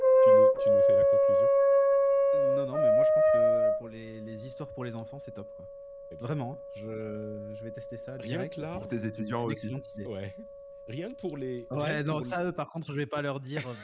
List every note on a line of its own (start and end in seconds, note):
0.00 0.55 C5
0.55 2.72 C#5
2.72 3.81 D#5
3.81 12.54 C#5